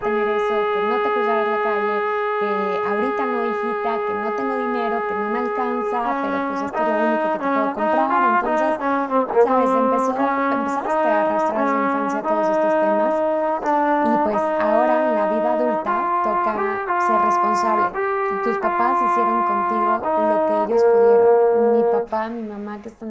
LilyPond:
\new Staff \with { instrumentName = "trombone" } { \time 4/4 \tempo 4 = 87 gis'1~ | gis'1~ | gis'8. cis'4 dis'4 cis'8 dis'8 f'16~ | f'16 dis'8 cis'8 c'16 ais16 c'4 cis'4 dis'16~ |
dis'8. cis'4 dis'2 d'16~ | d'8. dis'2~ dis'16 f'4 | g'8 f'4. g'4 f'4~ | f'4 dis'4 ais2 | }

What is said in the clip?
tener eso, que no te cruzaras la calle, que ahorita no, hijita, que no tengo dinero, que no me alcanza, pero pues esto es lo único que te puedo comprar. Entonces, sabes, empezó, empezaste a arrastrar desde infancia todos estos temas y pues ahora en la vida adulta toca ser responsable tus papás hicieron contigo lo que ellos pudieron. Mi papá, mi mamá que están